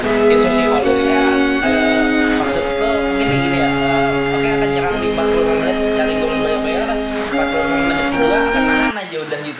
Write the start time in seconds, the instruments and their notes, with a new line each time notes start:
0.00 tuba G#3, viola B3, violin G#4 E5
0.82 tuba A#3, viola C#4, violin F#4 F#5
1.62 tuba C4, viola D#4, violin G#4
2.41 viola C#4, tuba C#4, violin F5
3.27 tuba C#3
4.90 tuba G#3, viola C4, violin D#5
7.29 viola C#4, tuba C#4, violin F5
8.10 tuba A#3, violin A#4 G5
8.52 tuba C4, viola D#4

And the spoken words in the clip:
itu sih kalau dari Ya, gue eh, maksud lo mungkin kayak gini ya. eh, Oke akan nyerang di 45 menit, cari gol sebanyak-banyaknya. 45 menit kedua akan nahan aja udah gitu.